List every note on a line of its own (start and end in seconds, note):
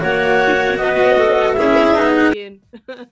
0.00 0.78 A#3
0.00 1.56 F#4
0.00 0.79 C#5
0.00 0.77 F#5
0.77 1.56 B3
0.77 1.17 B4
0.77 1.52 D#5
1.17 1.56 A4
1.52 1.96 C#4
1.52 1.94 E4
1.52 2.33 G#4
1.52 2.10 E5
1.94 2.33 B3
1.94 2.33 D#4
2.15 2.33 F#5